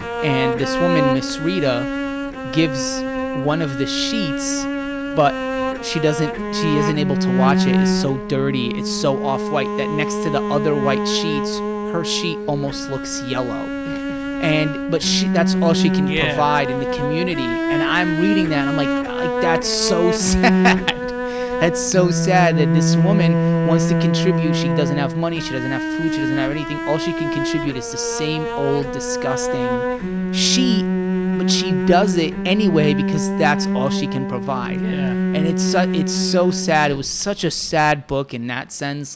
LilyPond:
\new Staff \with { instrumentName = "cello" } { \time 4/4 \tempo 4 = 52 ais8 c'8 cis'4 c'4 cis'4~ | cis'8 c'8 ais8 gis8 fis4 gis4~ | gis2. cis'4~ | cis'4 fis4 b4 e'8 dis'8 |
cis'8 b8 a8 fis8 b4 e4~ | e2 dis'4 e'4 | ais4 b4 fis2 | g2 fis2 | }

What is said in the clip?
and this woman Miss Rita gives one of the sheets but she doesn't she isn't able to watch it. It's so dirty. It's so off-white that next to the other white sheets her sheet almost looks yellow. And but she that's all she can Yeah. provide in the community. And i'm reading that and i'm like like that's so sad. That's so sad that this woman wants to contribute. She doesn't have money. She doesn't have food. She doesn't have anything. All she can contribute is the same old disgusting sheet but she does it anyway because that's all she can provide Yeah. and it's su- it's so sad. It was such a sad book in that sense.